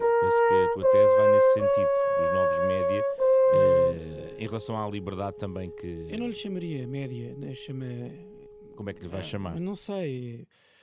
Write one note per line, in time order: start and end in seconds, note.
0.00 0.79 A#4
0.81 1.58 C5
1.58 3.16 C#5
3.18 3.97 C5
3.97 9.88 G#4